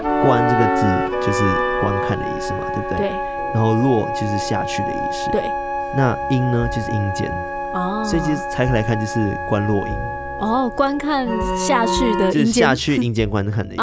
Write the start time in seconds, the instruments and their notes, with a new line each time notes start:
0.00 bassoon D4, clarinet F#4, oboe A4, flute F#5
0.54 bassoon C#4
1.08 bassoon B3, oboe D5, flute G#5
2.12 bassoon C#4, oboe C#5
3.24 clarinet F4
11.25 bassoon F#3, clarinet F#4, flute A#5
11.80 clarinet F4